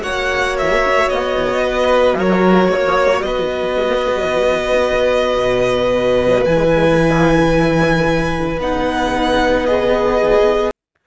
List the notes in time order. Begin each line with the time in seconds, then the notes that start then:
0.00 A#3 F#4 C#5 F#5
0.58 E5
1.09 B3 D#5
1.63 B4
2.16 F#3 A#4 C#5
2.68 A#3 C#5
3.21 B3 B4 D#5
5.37 B2
6.45 E3 E4 G#5
8.59 B3 D#4 F#5
9.65 G#4 D#5